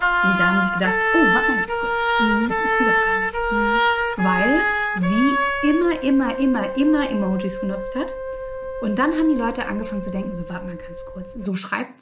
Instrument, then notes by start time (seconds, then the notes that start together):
oboe
0.00 F4
0.84 A4
1.67 A#4
2.48 A4
3.33 A#4
4.17 G#4
5.02 C#5
5.84 C5